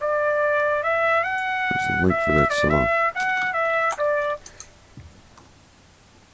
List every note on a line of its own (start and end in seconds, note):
0.00 0.83 D5
0.83 1.23 E5
1.23 2.07 F#5
2.08 2.49 E5
2.49 2.69 D5
2.69 3.11 E5
3.14 3.53 F#5
3.53 3.95 E5
3.98 4.40 D5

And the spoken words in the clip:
The link for that song?